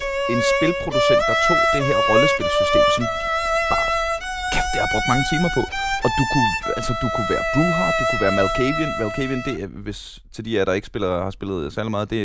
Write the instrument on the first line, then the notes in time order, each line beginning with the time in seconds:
violin
0.00 C#5
0.91 D5
1.20 E5
1.79 C#5
2.40 D5
3.00 E5
4.20 F#5
5.71 G5
6.01 A5
6.62 E5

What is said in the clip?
en spilproducent, der tog det her rollespilsystem, som bare kæft, det har brugt mange timer på. Og du kunne, altså, du kunne være Bruhard, du kunne være Malkavian. Malkavian, det er, hvis, til de af der ikke spiller, har spillet særlig meget, det